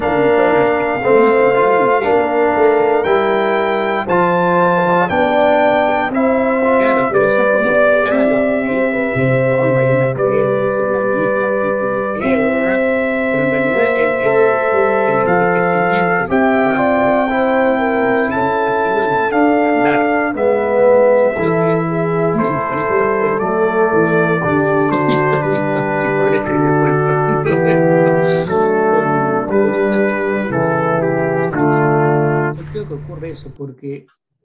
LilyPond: <<
  \new Staff \with { instrumentName = "trumpet" } { \time 4/4 \tempo 4 = 59 f''2. g''4 | a''4 g''4 e''4 d''4 | e''2 d''2 | e''2. f''4 |
g''2 a''4 f''4 | e''2 c''4 d''4~ | d''8 c''8 b'4 a'4 g'4 | a'4 b'4 a'8 g'8 f'4 | }
  \new Staff \with { instrumentName = "horn" } { \time 4/4 ais'4 c''4 ais'2 | c''4 d''4 c''4 b'8 d''8~ | d''8 c''16 b'16 c''4 b'2 | c''1 |
e''8 d''8 c''8 ais'8 a'2 | b'4 a'8 gis'8 a'2 | g'8 fis'8 g'4 fis'4 e'4 | d'2 e'4 d'4 | }
  \new Staff \with { instrumentName = "trombone" } { \time 4/4 d'4 c'8 f'8 d'4 e'4 | f'4 d'4 e'8 f'8 g'4~ | g'1~ | g'2 a'2 |
g'8 f'8 e'2 d'4 | b4 e'2 a4 | d'2. b4 | a4 g4 e4 a4 | }
  \new Staff \with { instrumentName = "tuba" } { \time 4/4 ais4 a4 ais8 a8 g4 | f4 b4 c'4 g8 b8 | c'4 c4 g2 | c'4. ais8 a8 g8 f4 |
c'2 cis'4 d'4 | gis4 e4 a8 g8 fis8 e8 | d4 g4 d4 e4 | fis4 g4 cis4 d4 | }
>>